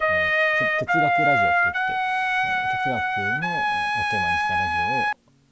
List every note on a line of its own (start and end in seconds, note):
0.00 0.85 D#5
0.87 1.73 F5
1.73 3.41 F#5
3.41 5.13 G#5